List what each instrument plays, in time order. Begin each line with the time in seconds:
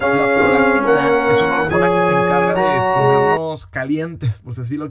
0.00 tuba C#4, trombone C#4, horn G#4, trumpet F5
0.43 tuba C4
0.83 tuba A#3, horn A#4, trumpet F#5
1.69 tuba F3, trombone G#4, horn C#5, trumpet G#5
2.53 tuba F#3, trombone F#4, trumpet A#5
2.97 tuba G#3